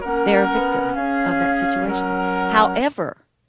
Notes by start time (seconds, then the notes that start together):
0.00 A#3 C#4 A#4 F#5
0.52 B3
0.95 C#4 G#4 F5
1.86 F#3 A#4 F#5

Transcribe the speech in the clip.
They are a victim of that situation. However,